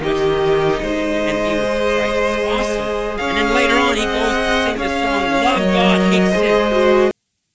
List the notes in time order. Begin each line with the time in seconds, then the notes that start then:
0.00 D#3 D#4 G4 D#5
0.82 G#3 C5
1.61 G#4
3.17 C#4 C#5 F5
3.95 C4 D#5 F#5
4.76 C#4 C#5 F5
5.54 F#3 A#4 D#5
6.31 G#3 G#4 C5
6.72 F#4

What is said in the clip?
rest of the church and be with Christ. It's awesome. And then later on, he goes to sing the song, Love God, Hate Sin.